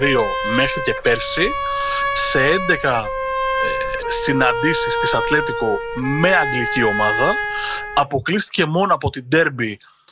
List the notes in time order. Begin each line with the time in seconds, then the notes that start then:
0.00 C5
1.03 C#5
3.03 C5
4.01 A#4
6.02 G#4